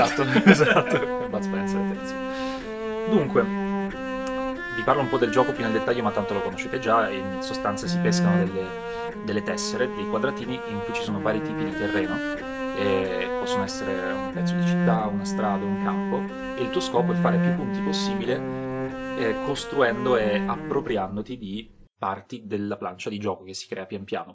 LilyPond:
\new Staff \with { instrumentName = "cello" } { \time 4/4 \tempo 4 = 92 d'4 b4 g4 c'4 | a4 g4 c'4 f'8 e'8 | d'8 c'8 ais4 c'2 | f4 ais4 gis2 |
ais4 dis4 dis'8 d'8 c'4 | b4 c'4 f4 g4~ | g4 c'4 f4 g4 | c4 c'4 ais8 gis8 g8 dis8 | }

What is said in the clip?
Esatto, esatto. Bud Spencer e Terence Hill. Dunque, vi parlo un po' del gioco più nel dettaglio, ma tanto lo conoscete già. In sostanza si pescano delle, delle tessere, dei quadratini in cui ci sono vari tipi di terreno. Possono essere un pezzo di città, una strada, un campo. E il tuo scopo è fare più punti possibile eh, costruendo e appropriandoti di parti della plancia di gioco che si crea pian piano.